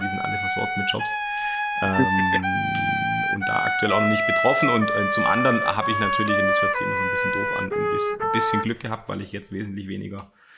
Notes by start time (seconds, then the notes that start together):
0.00 F#5
0.98 G#5
1.93 A5
2.42 G5
3.40 F#5
3.88 E5
4.80 D5
5.79 C#5
6.27 D5
6.74 B4
7.71 G#4
8.20 A4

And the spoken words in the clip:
Die sind alle versorgt mit Jobs ähm, und da aktuell auch noch nicht betroffen. Und äh, zum anderen habe ich natürlich, und das hört sich immer so ein bisschen doof an, ein bisschen Glück gehabt, weil ich jetzt wesentlich weniger